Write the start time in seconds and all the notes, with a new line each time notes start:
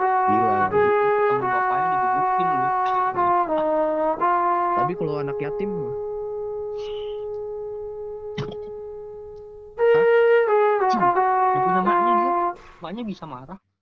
0.00 F#4
0.70 G#4
1.41 F#4
3.15 F4
3.47 D#4
4.20 F4
4.89 G#4
9.78 A#4
10.47 G#4
10.80 F#4
10.99 F4
11.15 F#4
11.85 F4